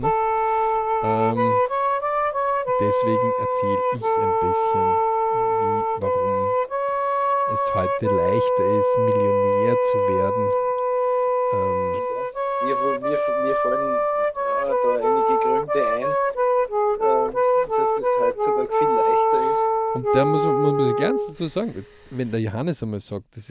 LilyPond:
\new Staff \with { instrumentName = "saxophone" } { \time 4/4 \tempo 4 = 90 a'2 b'8 cis''8 d''8 cis''8 | b'2 a'2~ | a'4 b'4 cis''2 | b'1~ |
b'2~ b'8 cis''4 d''8~ | d''4. cis''8 b'8 a'4 d''8 | cis''8 b'8 gis'8 a'8 b'8 a'8 b'8 gis'8 | a'2 gis'2 | }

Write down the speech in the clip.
Ne? Ähm, deswegen erzähle ich ein bisschen, wie, warum es heute leichter ist, Millionär zu werden. Ähm, ja, mir, mir, mir fallen äh, da einige Gründe ein, äh, dass das heutzutage viel leichter ist. Und da muss, muss man sich ganz dazu sagen, wenn der Johannes einmal sagt, das